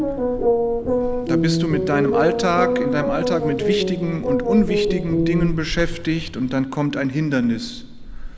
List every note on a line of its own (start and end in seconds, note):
0.00 0.17 C#4
0.17 0.38 B3
0.41 0.84 A#3
0.86 1.26 B3
1.26 1.68 E3
1.70 1.90 F#3
1.90 2.11 G#3
2.11 2.53 A#3
2.55 2.97 B3
2.99 3.19 C#4
3.19 3.40 B3
3.40 3.58 A#3
3.58 3.78 G#3
3.78 4.20 F#3
4.24 4.44 B3
4.44 4.65 A#3
4.67 4.87 G#3
4.87 5.08 F#3
5.09 5.52 E3